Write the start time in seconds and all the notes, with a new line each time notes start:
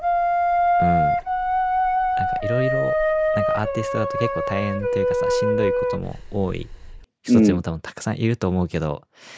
0.00 F5
1.23 F#5
2.39 D#5
3.62 C#5
4.81 B4